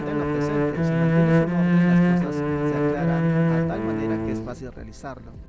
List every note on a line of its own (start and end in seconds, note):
0.00 0.74 D3
0.76 1.47 E3
1.47 2.21 F3
2.23 2.97 D3
2.97 3.70 E3
3.70 4.44 A2